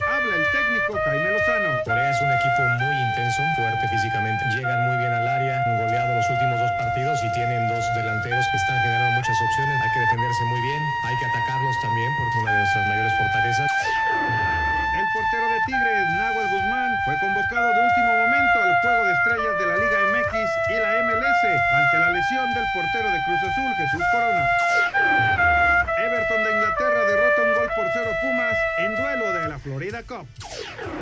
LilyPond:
\new Staff \with { instrumentName = "trumpet" } { \time 4/4 \tempo 4 = 65 d''4 dis''4 f''4 g''4~ | g''4 f''2.~ | f''4 g''4 a''4 ais''4~ | ais''4. g''4. a''4~ |
a''4 g''2 f''4~ | f''4 d''4 e''4 f''4 | g''2 f''4 g''8 f''8 | e''4 d''4 e''2 | }